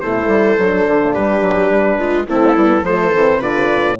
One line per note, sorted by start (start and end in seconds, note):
0.00 0.27 A3
0.00 0.58 E4
0.00 1.13 A4
0.00 1.13 C5
0.27 0.55 G3
0.58 0.86 F#3
0.58 2.28 D4
0.87 1.15 D3
1.13 1.41 G3
1.13 1.98 G4
1.13 2.27 B4
1.41 1.69 F#3
1.69 1.98 G3
1.98 2.26 G#3
1.98 2.27 F4
2.27 2.56 A3
2.27 2.55 C4
2.27 2.84 E4
2.27 2.85 A4
2.55 2.82 G3
2.55 2.84 B3
2.82 3.10 F3
2.82 3.13 A3
2.82 3.39 A4
2.82 3.42 C5
3.13 3.41 E3
3.13 3.40 C4
3.39 3.96 D3
3.39 3.96 F4
3.39 3.96 B4
3.39 3.96 D5